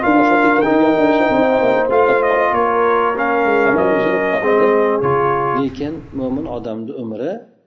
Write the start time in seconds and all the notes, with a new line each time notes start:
0.00 D4 F4 A#4 F5
0.61 D#4 G5
0.97 D4
1.28 C4 C5
1.59 A#3
1.89 A3 F4 F5
2.22 D#5
2.51 A#3 A#4 C#5
3.16 C#4 F5
3.44 G#3
3.76 F#3 D#5
4.38 G#3 C4 G#4
5.01 C#3 F4 C#5